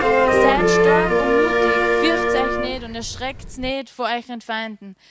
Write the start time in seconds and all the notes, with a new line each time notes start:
0.00 A3 C4 C5 F5
0.27 G3 A#4 D#5
0.55 F3 F4 A4 D5
0.84 D#5
1.08 A#3 A#4 D5